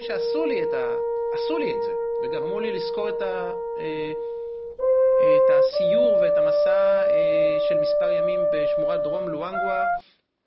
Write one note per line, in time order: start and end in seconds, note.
0.00 4.76 A#4
4.78 5.72 C5
5.72 9.52 D5
9.52 9.99 F5